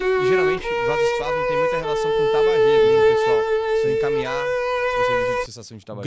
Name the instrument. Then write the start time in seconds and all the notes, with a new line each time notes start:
violin
0.00 F#4
0.62 A#4
1.23 B4
1.82 A4
4.24 B4